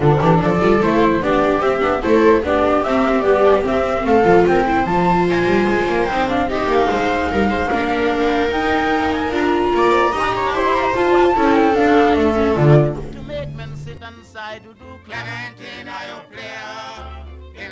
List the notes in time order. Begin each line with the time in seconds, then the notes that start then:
0.00 D3 D4 F4 A4
0.19 E3 G4
0.41 F3 A4 D5
0.59 G3 F4
0.80 A3 E4 C5
1.21 B3 D4 G4 D5
1.61 C4 E5
1.80 B3 D4
2.02 A3 E4 A4 C5
2.42 B3 D4 G4 D5
2.83 C4 E5
3.21 G3 B3 D5
3.61 C4 E5
4.04 A3 A4 F5
4.23 F3 F4
4.46 C4 A#4 G5
4.66 E4 C5
4.85 F3 F4 A5
5.29 G#5
5.45 G3
5.67 G#3
5.89 A#3
6.07 C4 D#4 G5
6.27 D4 F5
6.47 D#4 G4 D#5
6.66 A#3 F5
6.90 G#3 C5
7.31 G3 A#4
7.48 G#3 C5
7.69 A#3 D4 A#4
8.48 D#4 G5
9.10 G#5
9.31 D4 F4 A#5
9.73 A#3 D5
10.12 D#4 G4 D#5
10.35 C#5
10.52 E4 C5 C6
10.74 A#5
10.93 F4 A5
11.35 C#4 E4 A4
11.55 G5
11.73 D4 F5
12.15 A3 E5
12.34 C#4
12.55 D3 F4 D5